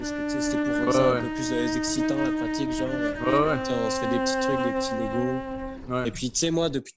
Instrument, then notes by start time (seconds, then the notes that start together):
cello
0.00 D4
1.14 D#4
2.87 D4
3.15 D#4
3.45 C4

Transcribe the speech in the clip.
Est-ce que c'était pour rendre ça un peu plus euh, excitant, la pratique, genre euh, On se fait des petits trucs, des petits Lego. Et puis, tu sais, moi, depuis